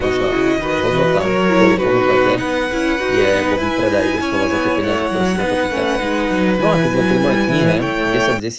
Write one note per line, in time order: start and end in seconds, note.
0.00 0.29 B2
0.00 0.28 D#4
0.00 0.58 F#4
0.00 1.18 D#5
0.30 0.58 C#3
0.30 0.60 E4
0.58 0.88 D#3
0.58 1.48 F#4
0.58 1.21 B4
0.91 1.21 E3
1.18 1.80 F#3
1.18 1.77 A#4
1.18 1.77 C#5
1.48 1.78 E4
1.77 2.39 B2
1.77 2.70 D#4
1.77 2.37 F#4
1.77 2.37 B4
2.38 2.69 B3
2.38 4.20 B4
2.38 3.58 F#5
2.71 2.99 C#4
2.71 2.98 E4
2.98 3.29 D#4
2.98 3.28 F#4
3.29 3.57 B3
3.29 3.58 D#4
3.57 3.87 E4
3.57 5.38 E4
3.57 4.80 G#5
3.89 4.19 D#4
4.20 4.50 C#4
4.20 5.37 C#5
4.50 4.80 B3
4.81 5.10 A3
4.81 6.59 F#5
5.10 5.40 F#3
5.37 5.70 B3
5.37 5.69 D#4
5.37 7.77 B4
5.70 6.00 A3
5.70 5.99 C#4
5.99 6.30 G#3
5.99 6.57 D#4
6.30 6.60 F#3
6.57 6.90 E3
6.57 8.37 E4
6.57 7.79 G#5
6.91 7.20 F#3
7.20 7.48 G3
7.48 7.78 E3
7.79 8.39 A3
7.79 8.39 C#5
7.79 8.40 G5